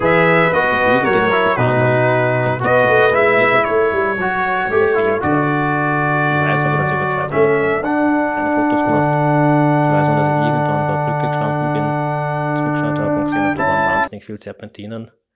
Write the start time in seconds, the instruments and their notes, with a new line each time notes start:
0.00 tuba E3, trombone G#4, horn B4, trumpet E5
0.52 tuba B3, trombone F#4, trumpet D#5
1.04 tuba F#3, horn A#4, trumpet C#5
1.31 trombone E4
1.55 tuba B2, trombone D#4, horn F#4, trumpet B4
2.59 tuba B3, trombone F#4, horn B4, trumpet D#5
2.88 tuba A3
3.11 tuba G#3, trombone E4, trumpet E5
3.63 tuba A3, horn A4, trumpet C#5
3.92 tuba G3
4.17 tuba F#3, trombone F#4
4.70 tuba A3, trombone G4
4.94 trombone E4
5.20 tuba D3, trombone F#4, trumpet D5
6.79 tuba F#3
7.30 tuba A3, trombone C#4, trumpet E5
7.81 tuba D4, trombone D4, trumpet F#5
8.86 tuba D3
13.02 tuba D4
13.31 trumpet G5
13.57 tuba C#4, trombone E4, trumpet A5